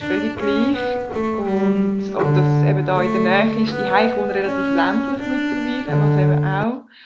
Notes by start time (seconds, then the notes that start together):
0.00 D4
0.39 C#4
0.73 B3
1.14 A3
1.46 G3
2.22 D3
2.95 A3
3.70 B3
4.44 C#4
5.19 D4
5.89 D3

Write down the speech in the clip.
völlig gleich. Und ob das eben da in der Nähe ist, die Heim wohnt relativ ländlich mittlerweile, was eben auch,